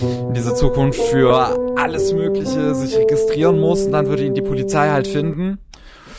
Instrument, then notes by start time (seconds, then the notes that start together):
tuba
0.00 B2
0.45 B3
0.98 A#3
1.46 B3
1.95 G3
2.45 C4
2.91 A3
3.40 G3